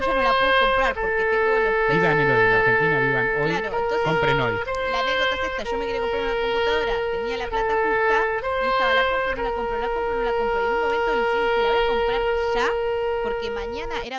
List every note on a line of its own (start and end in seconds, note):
0.00 0.94 C5
0.95 3.71 A4
3.71 4.65 A#4
4.66 5.60 C5
5.64 7.51 A#4
7.51 8.42 A4
8.42 9.35 C5
9.37 14.05 A#4